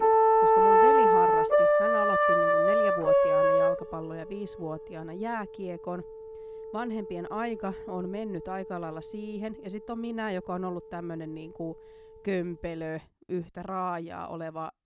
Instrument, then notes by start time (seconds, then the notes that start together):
horn
0.00 A4
1.50 D5
3.03 C#5
3.78 A4